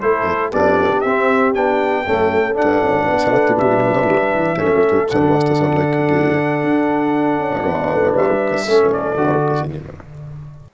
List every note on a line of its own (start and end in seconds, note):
0.00 0.52 A3
0.00 0.52 E4
0.00 0.51 A4
0.00 0.51 C5
0.51 1.03 B3
0.51 1.05 D4
0.51 2.04 G4
0.51 1.00 D5
1.00 1.55 C4
1.00 1.54 C4
1.00 1.51 E5
1.54 2.06 B3
1.54 2.05 D4
1.54 2.56 G5
2.04 2.54 A3
2.04 2.56 C#4
2.04 3.06 A4
2.54 4.57 D4
2.54 2.81 D4
2.54 3.58 F#5
2.83 3.07 C#4
3.06 3.30 B3
3.06 4.59 B4
3.30 3.55 A3
3.58 3.83 G3
3.58 5.10 E5
3.84 4.08 F#3
4.08 4.34 G3
4.34 4.59 E3
4.57 5.10 A3
4.57 5.07 C#4
4.57 7.64 A4
5.10 6.63 D3
5.10 8.66 D4
5.10 8.15 F#5
6.63 7.39 D4
7.39 7.64 C#4
7.65 7.91 B3
7.65 8.64 B4
7.92 8.16 A3
8.16 8.67 G3
8.16 8.92 E5
8.64 9.15 A3
8.64 9.17 C#4
8.64 9.66 A4
8.92 9.68 D5
9.15 9.66 D3
9.15 9.67 F#4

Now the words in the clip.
et et see alati ei pruugi niimoodi olla, et teinekord võib seal vastas olla ikkagi väga, väga arukas, arukas inimene.